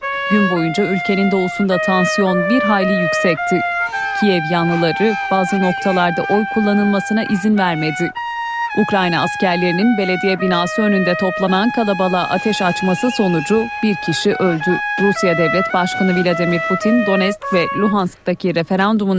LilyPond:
\new Staff \with { instrumentName = "trumpet" } { \time 4/4 \tempo 4 = 107 cis''4 f''2 dis''4 | d''4 dis''4 f''4 g''4~ | g''1~ | g''4. fis''4 ais''4 gis''8~ |
gis''4. fis''4 dis''4.~ | dis''8 gis''2.~ gis''8~ | gis''4. fis''8 gis''4 e''4 | fis''4 e''4 dis''4 cis''4 | }